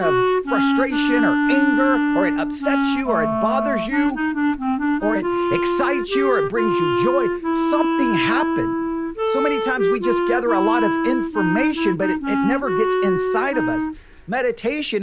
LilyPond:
\new Staff \with { instrumentName = "clarinet" } { \time 4/4 \tempo 4 = 138 fis'4 cis'4 d'2~ | d'2 cis'4 a4~ | a4 d'8 dis'8 d'8 c'8 d'8 dis'8 | f'2 g'4 f'4~ |
f'4 e'2.~ | e'4 a'4. g'8 f'4 | e'2 dis'4 e'8 dis'8 | cis'4 fis'2 dis'4 | }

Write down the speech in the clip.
of frustration or anger, or it upsets you, or it bothers you, or it excites you, or it brings you joy. Something happens. So many times we just gather a lot of information, but it, it never gets inside of us. Meditation